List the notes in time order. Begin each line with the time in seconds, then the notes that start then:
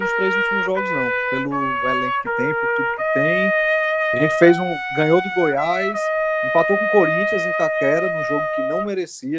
0.00 A#4
0.75 B4
1.51 C#5
2.25 A#4
2.97 D#5
4.44 F#5
5.56 E5
5.93 D#5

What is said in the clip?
nos três últimos jogos, não. Pelo elenco que tem, por tudo que tem. A gente fez um. ganhou do Goiás, empatou com o Corinthians em Itaquera, num jogo que não merecia,